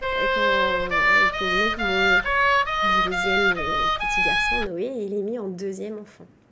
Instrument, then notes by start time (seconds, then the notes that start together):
oboe
0.01 C5
0.89 D5
1.32 D#5
1.78 F5
2.24 C#5
2.65 D#5
3.11 F5
3.55 D#5
3.99 G#5